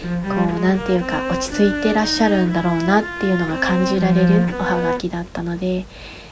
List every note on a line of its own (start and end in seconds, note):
0.02 0.23 F3
0.23 0.48 G3
0.50 0.75 G#3
0.75 0.99 A#3
0.99 1.49 C4
1.50 1.98 D4
1.98 2.48 D#4
2.49 2.99 E4
3.00 3.50 F4
3.50 3.98 C4
3.98 4.48 F3
4.51 5.00 B3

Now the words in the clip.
こう何て言うか落ち着いてらっしゃるんだろうなっていうのが感じられるおはがきだったので